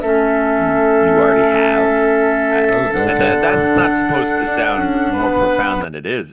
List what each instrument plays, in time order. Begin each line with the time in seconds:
0.00 bassoon A3, clarinet C#4, oboe A4, flute E5
2.91 bassoon D3, clarinet D4, flute F#5
4.45 bassoon D4
4.76 bassoon C#4
5.12 bassoon B3, oboe B4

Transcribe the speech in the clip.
you you already have. Uh, Oh, okay. that, that's not supposed to sound more profound than it is.